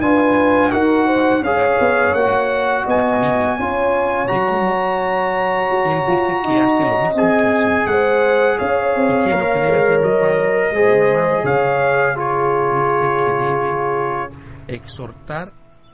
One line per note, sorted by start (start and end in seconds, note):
0.00 0.72 D4
0.00 0.71 F4
0.00 0.71 B4
0.00 0.71 G#5
0.71 1.41 D#4
0.71 1.42 F#4
0.71 1.06 A#4
0.71 1.43 F#5
1.06 1.42 C5
1.41 1.77 C#4
1.41 2.17 G#4
1.41 2.85 C#5
1.41 2.13 F5
1.79 2.13 B3
2.13 2.84 A#3
2.13 3.59 F#4
2.13 2.85 F#5
2.85 3.58 B3
2.85 3.56 D#5
2.85 4.27 G#5
3.57 4.30 C#4
3.57 4.27 F4
3.57 6.43 C#5
4.27 5.70 F#3
4.27 7.13 F#4
4.27 7.13 A#5
5.70 6.06 F#4
6.07 6.43 F4
6.43 6.79 D#4
6.43 7.87 D#5
6.79 7.14 C#4
7.14 7.85 C4
7.14 9.30 G#4
7.14 7.86 G#5
7.86 8.57 G#3
7.86 8.57 C5
7.86 8.58 F#5
8.57 8.95 C#4
8.57 10.71 C#5
8.57 10.01 F5
8.95 9.31 C4
9.30 9.67 A#3
9.30 10.73 A#4
9.67 10.02 G#3
10.02 10.71 F#3
10.02 11.45 D#5
10.71 11.42 G#3
10.71 12.15 G#4
10.71 11.43 C5
11.43 14.29 C#3
11.43 12.14 C#5
11.43 12.17 F5
12.15 14.29 F4
12.15 14.30 G#4
12.15 14.33 C#5